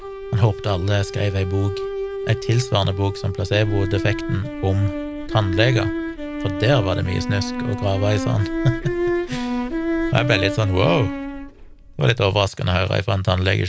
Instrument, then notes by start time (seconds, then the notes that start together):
viola
0.00 G4
3.51 E4
4.42 D4
5.29 E4
6.17 D4
7.03 B3
7.91 C4
8.38 E4
8.83 F4
9.28 B3
9.70 E4
10.14 D4
10.60 C#4